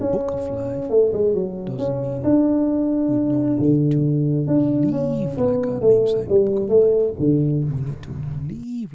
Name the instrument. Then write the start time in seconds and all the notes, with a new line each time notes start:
tuba
0.00 C#4
0.90 A3
1.13 G#3
1.34 F#3
1.78 C#4
2.23 D4
3.59 D3
4.47 D4
4.92 C#4
5.36 B3
5.81 A3
6.29 G3
6.68 A3
7.19 D3